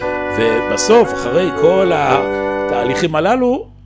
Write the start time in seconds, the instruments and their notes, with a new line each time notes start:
0.00 tuba B3, trombone D4, horn F#4, trumpet B4
1.03 trombone C#4, trumpet F#5
1.53 tuba A3
2.02 tuba G3, trombone D4, horn B4